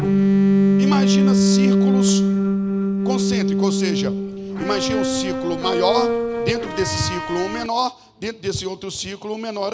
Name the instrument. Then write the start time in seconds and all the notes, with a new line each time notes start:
double bass
0.00 G3
4.59 C4
5.61 A#3
6.64 D#4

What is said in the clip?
Imagina círculos concêntricos, ou seja, imagina um círculo maior, dentro desse círculo um menor, dentro desse outro círculo um menor